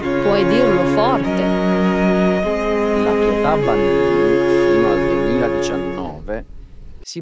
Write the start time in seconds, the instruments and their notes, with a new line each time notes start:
0.00 cello C#3, viola C#4, violin F4 C#5
1.23 cello F#3, violin A#4 D#5
2.43 cello G#3, viola C4, violin G#4
3.62 cello C#3, viola F4, violin C#5